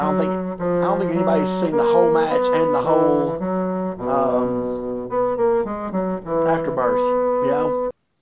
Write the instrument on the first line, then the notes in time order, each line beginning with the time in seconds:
bassoon
0.00 F#3
0.58 F3
1.14 F#3
1.71 A#3
2.27 B3
2.83 E3
3.39 F#3
3.97 B2
5.09 B3
5.36 A#3
5.64 G#3
5.91 F#3
6.24 E3
6.77 B3